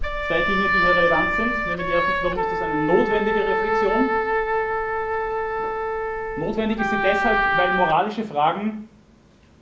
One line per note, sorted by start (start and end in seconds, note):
0.02 1.77 D5
1.77 2.36 C#5
2.36 6.77 A4
6.77 7.93 G4